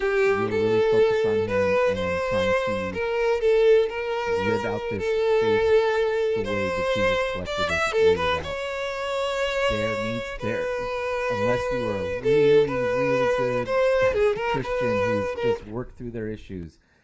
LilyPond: \new Staff \with { instrumentName = "violin" } { \time 4/4 \tempo 4 = 123 g'4 a'2 b'4 | c''2 ais'4 a'4 | ais'2~ ais'16 a'4.~ a'16~ | a'4~ a'16 c''2 d''8 e''16~ |
e''16 a'8 b'8 cis''2~ cis''8.~ | cis''4~ cis''16 b'2~ b'8.~ | b'4 a'4 b'2 | c''4 gis'8 ais'8 b'4. ais'8 | }